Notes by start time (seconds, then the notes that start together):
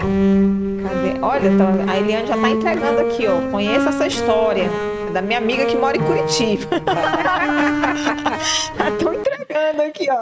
0.00 G3
0.88 C4
1.39 G3
1.85 G#3
2.30 A3
2.78 A#3
3.20 C4
3.65 C#4
4.13 A#3
4.60 G#3
5.53 A#3
5.99 D#3
6.94 D#4
7.39 D4
8.30 D#4
8.78 G#3